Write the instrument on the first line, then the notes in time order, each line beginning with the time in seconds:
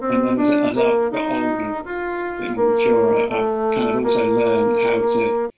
bassoon
0.00 C4
0.36 D4
0.75 A#3
1.10 D#4
1.85 F4
2.56 A#3
3.28 A3
4.03 A#3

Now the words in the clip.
And then as, as I've got older and a bit more mature, I, I've kind of also learned how to